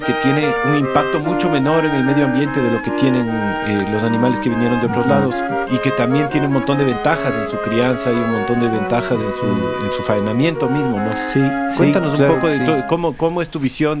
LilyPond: <<
  \new Staff \with { instrumentName = "flute" } { \time 4/4 \tempo 4 = 148 g''4 f''4 dis''4 f''4 | g''2 gis''2 | g''2 ais''4 gis''4 | fis''4 f''4 dis''4 f''8 fis''8 |
gis''4 fis''8 e''4 dis''4 e''8~ | e''8 fis''4. e''8 dis''4.~ | dis''2 fis''2 | f''4 dis''2 f''4 | }
  \new Staff \with { instrumentName = "oboe" } { \time 4/4 dis''4 d''4 c''4 ais'4~ | ais'2 c''4 ais'4~ | ais'2. c''4 | ais'4 gis'8 ais'8 c''4 cis''8 c''8 |
cis''8 dis''4 cis''4 c''4 cis''8~ | cis''4. b'8 ais'8 b'4.~ | b'2 ais'4 gis'4~ | gis'4 ais'4 gis'2 | }
  \new Staff \with { instrumentName = "clarinet" } { \time 4/4 ais'4. gis'8 g'4 f'4 | dis'2. f'4 | dis'1 | cis'8 dis'8 f'8 g'8 gis'4. fis'8 |
e'8 dis'8 gis'2.~ | gis'8 fis'2.~ fis'8~ | fis'2. dis'4 | cis'4. c'16 ais16 c'4 gis4 | }
  \new Staff \with { instrumentName = "bassoon" } { \time 4/4 dis'4 ais4 c'4 d'4 | dis'4 d'4 c'4 d'4 | dis'2 g4 gis4 | ais8 c'8 cis'4 gis4 ais8 dis'8 |
cis'8 c'8 gis8 cis'4 gis4 cis'8 | b8 ais8 gis8 fis4 b4.~ | b2 ais4 c'4 | cis'4 fis4 gis4 cis4 | }
>>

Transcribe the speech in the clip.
que tiene un impacto mucho menor en el medio ambiente de lo que tienen eh, los animales que vinieron de otros lados y que también tiene un montón de ventajas en su crianza y un montón de ventajas en su, en su faenamiento mismo, ¿no? Sí. Cuéntanos un poco de cómo, cómo es tu visión